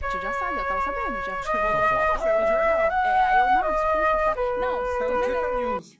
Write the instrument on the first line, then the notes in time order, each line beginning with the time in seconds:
flute
0.01 C#5
1.45 D#5
2.19 E5
2.89 F#5
3.61 D#5
4.35 B4